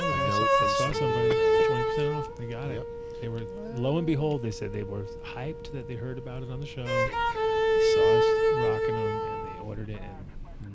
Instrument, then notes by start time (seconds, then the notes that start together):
violin
0.00 C#5
0.92 A4
2.28 A#4
6.86 C5
7.12 A#4
7.35 A4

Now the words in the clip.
a, a note saw, from I saw somebody twenty percent off. They got Yep. it. They were lo and behold, they said they were hyped that they heard about it on the show. They saw us rocking them, and they ordered it and